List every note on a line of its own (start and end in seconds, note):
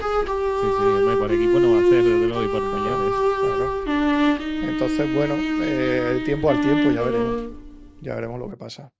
0.00 0.26 G#4
0.26 1.28 G4
1.28 2.31 F4
2.34 3.86 G4
3.86 4.38 D4
4.39 6.46 D#4
6.47 6.97 D4
6.97 7.49 A#3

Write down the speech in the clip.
Sí, sí, hombre, por equipo no va a ser, desde luego, y por millones. Claro. Entonces, bueno, eh, tiempo al tiempo, ya veremos. Ya veremos lo que pasa.